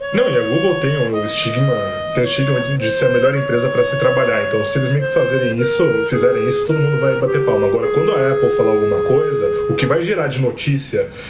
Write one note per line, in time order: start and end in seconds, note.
0.00 1.11 C#5
1.12 2.23 D#5
2.23 2.78 C#5
2.79 3.34 C5
3.34 4.98 C#5
4.98 5.54 C5
5.56 6.11 A#4
6.11 6.67 G#4
6.67 7.22 A#4
7.25 7.79 G4
7.79 10.01 G#4